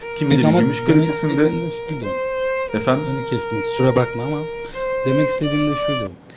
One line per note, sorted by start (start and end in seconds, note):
0.00 2.01 A#4
2.01 2.68 C5
2.68 4.70 A#4
4.73 5.41 C5
5.43 6.07 D5